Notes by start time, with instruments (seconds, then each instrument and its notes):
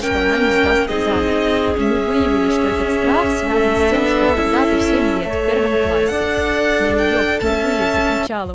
0.00 cello A#3, viola C#4, clarinet A#4, violin G5
0.87 cello C4, viola D#4, clarinet G#4, violin D#5
1.74 viola C#4, cello C#4, violin E5
3.49 cello A3, clarinet A4
3.90 cello B3, viola D4
4.35 cello C#4, viola E4
5.23 cello A3, viola A4, clarinet C#5
6.06 cello D4, clarinet D5, violin F#5
6.98 violin G5
7.39 cello C#4, clarinet E5, violin A5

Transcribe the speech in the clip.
что она не сдаст экзамен. И мы выявили, что этот страх связан с тем, что когда-то в 7 лет в первом классе на нее впервые закричала